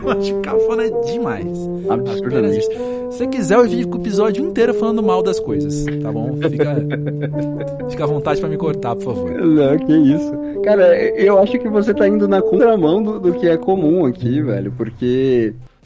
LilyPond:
\new Staff \with { instrumentName = "tuba" } { \time 4/4 \tempo 4 = 131 g4 a4 ais4 f4 | g4 a4 b4 c'4 | f4 g4 gis4 a4 | d1 |
d'8 cis'8 b8 a8 g2 | b4 c'4 d'4 g4 | a4 b8 cis'8 d'4 a4 | ais4 b4 fis4 b,4 | }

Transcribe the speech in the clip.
Eu acho cafona demais. Absurdamente. Se você quiser, eu fico o episódio inteiro falando mal das coisas, tá bom? Fica, fica à vontade pra me cortar, por favor. Não, que isso. Cara, eu acho que você tá indo na contramão do, do que é comum aqui, velho, porque